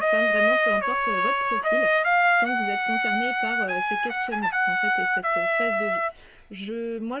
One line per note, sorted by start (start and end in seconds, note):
0.00 0.81 D#5
0.81 1.63 C#5
1.63 2.04 D#5
2.04 2.45 F5
2.45 3.68 F#5
3.68 4.09 G#5
4.09 4.30 F#5
4.30 4.41 G#5
4.42 4.52 A5
4.52 5.22 F#5
5.22 6.15 E5